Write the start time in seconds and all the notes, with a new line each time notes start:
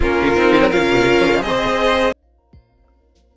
0.00 A#3 C#4 F4 A#4
0.36 C4 D#4
0.67 F4 A#4 F5
0.73 C#4
1.41 C4 G#4 C5 D#5